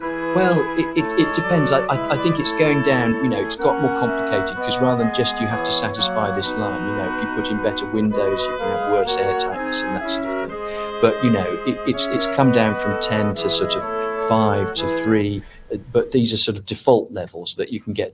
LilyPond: <<
  \new Staff \with { instrumentName = "flute" } { \time 4/4 \tempo 4 = 126 b'2 cis''4 d''4 | e''8 d''8 cis''2~ cis''8 fis''8~ | fis''8 e''4 dis''2 cis''8~ | cis''4. b'2~ b'8~ |
b'4 dis''4 f''4 fis''4 | gis''4 e''4 dis''2~ | dis''4 e''4 dis''2 | e''8 dis''8 cis''2 b'4 | }
  \new Staff \with { instrumentName = "oboe" } { \time 4/4 gis'2 a'2 | b'4 a'2 gis'8 fis'8~ | fis'2~ fis'8 gis'4.~ | gis'8 fis'2.~ fis'8~ |
fis'4 b'2 cis''4 | gis'4. ais'8 c''2~ | c''4 cis''4 fis'2 | b8 e'2 fis'8 gis'4 | }
  \new Staff \with { instrumentName = "clarinet" } { \time 4/4 e'2. fis'4 | e'2.~ e'8 cis'8~ | cis'4. b2~ b8~ | b8 ais4 dis'2~ dis'8~ |
dis'4 fis'4 gis'4 fis'4 | dis'4 e'8 fis'8 gis'2~ | gis'4. ais'8 b'4 a'4 | gis'4 a'2 e'4 | }
  \new Staff \with { instrumentName = "bassoon" } { \time 4/4 e2 a8 gis8 fis4 | gis4 a2~ a8 ais8~ | ais4. b4 gis4 e8~ | e8 fis4 b,2~ b,8~ |
b,4 b4 ais8 gis8 ais4 | c'4 cis'4 gis2~ | gis4 cis'4 b2 | e4 a2 e4 | }
>>